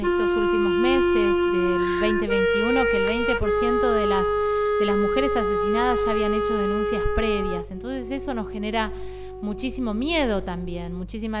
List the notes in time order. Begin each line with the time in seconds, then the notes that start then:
0.02 F4
2.26 A#4
3.42 G#4
7.64 F#4